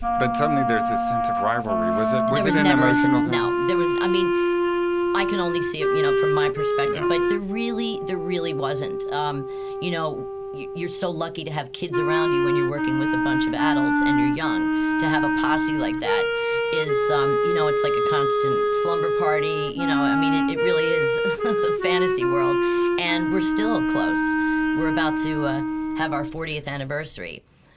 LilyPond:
\new Staff \with { instrumentName = "clarinet" } { \time 4/4 \tempo 4 = 73 ais2 a4 d'4 | f'2. g'4 | gis'8 f'8 g'2.~ | g'2~ g'8 f'4 dis'8~ |
dis'8 d'4 dis'2 ais'8~ | ais'8 gis'2.~ gis'8 | cis'4 ais'4 gis'8 fis'8 f'4 | dis'1 | }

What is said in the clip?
but suddenly there's this sense of rivalry. Was it was was it an never a- emotional thing? no there was i mean i can only see it you know from my perspective Yeah. but there really there really wasn't um, you know y- you're so lucky to have kids around you when you're working with a bunch of adults and you're young. To have a posse like that is, um, you know, it's like a constant slumber party. You know, I mean, it, it really is a fantasy world. And we're still close. We're about to uh, have our 40th anniversary.